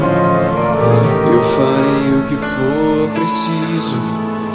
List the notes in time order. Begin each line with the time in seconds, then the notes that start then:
0.00 F3 F4 C5 D#5
0.53 A#3 A#4 D5
0.79 A#2 G4
0.89 G#4
1.03 D#3 G4 D#5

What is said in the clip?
Eu farei o que for preciso